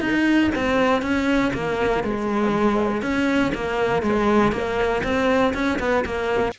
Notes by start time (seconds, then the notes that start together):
0.00 D#4
0.55 C4
1.01 C#4
1.53 A#3
2.03 G#3
3.02 C#4
3.54 A#3
4.02 G#3
4.52 A#3
5.03 C4
5.53 C#4
5.79 B3
6.05 A#3